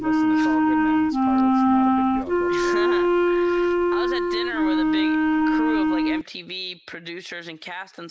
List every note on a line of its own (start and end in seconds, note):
0.00 1.11 D#4
1.11 2.24 C4
2.26 4.52 F4
4.52 6.21 D#4